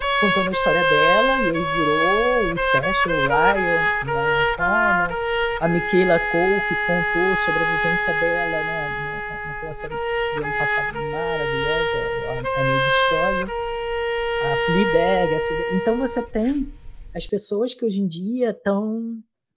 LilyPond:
\new Staff \with { instrumentName = "oboe" } { \time 4/4 \tempo 4 = 118 cis''4 c''2 cis''4~ | cis''4 c''8 cis''8 c''8 ais'8 gis'4 | ais'4 f'4 ais'4 gis'4~ | gis'1~ |
gis'2.~ gis'8 ais'8~ | ais'8 gis'4 ais'2~ ais'8~ | ais'8 c''2 ais'4.~ | ais'1 | }